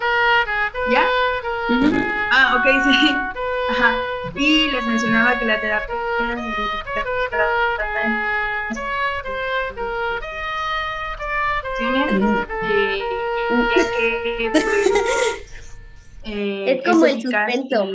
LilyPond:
\new Staff \with { instrumentName = "oboe" } { \time 4/4 \tempo 4 = 125 ais'4 gis'8 b'4. ais'4 | gis'4 fis'2 b'4~ | b'4 cis''2.~ | cis''16 ais'4 dis''4 cis''8 b'8 ais'8.~ |
ais'16 gis'2 cis''4 c''8.~ | c''16 ais'4 dis''2 d''8.~ | d''16 c''4~ c''16 ais'8 a'4 ais'4~ | ais'2 a'4 ais'4 | }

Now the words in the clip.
¿Ya? Ah, ok, sí. Ajá. Y les mencionaba que la terapia Mm. Eh, ya que pues, eh, es como el suspenso.